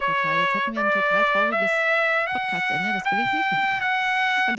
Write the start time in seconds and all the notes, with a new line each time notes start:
0.00 C#5
0.76 D5
1.51 E5
2.26 F#5
3.04 G5
3.80 F#5